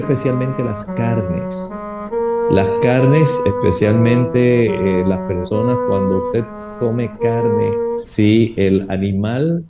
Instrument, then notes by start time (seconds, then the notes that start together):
bassoon
0.00 G#3
0.86 F#3
1.68 G#3
2.09 A#3
2.96 B3
3.79 E3
4.65 F#3
5.50 B3
6.34 G#3
7.18 A#3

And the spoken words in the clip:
especialmente las carnes. Las carnes, especialmente eh, las personas, cuando usted come carne, si el animal